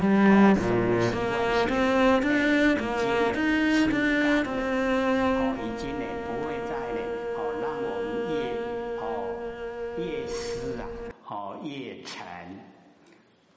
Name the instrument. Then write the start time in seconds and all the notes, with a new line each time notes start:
cello
0.00 G3
0.58 A#2
1.13 A#3
1.68 C4
2.22 D4
2.79 A#3
3.34 D#4
3.91 D4
4.45 C4
5.55 A#3